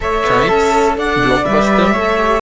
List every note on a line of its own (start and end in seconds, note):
0.00 0.23 A3
0.00 1.43 A4
0.00 0.48 C#5
0.00 0.98 E5
0.23 0.47 B3
0.48 0.97 C#4
0.48 0.96 A4
0.97 1.45 D4
0.97 1.92 D5
0.97 1.44 F#5
1.43 1.95 G3
1.43 1.91 B4
1.43 2.40 E5
1.92 2.40 A3
1.92 2.17 A4
1.92 2.40 C#5
2.17 2.40 G4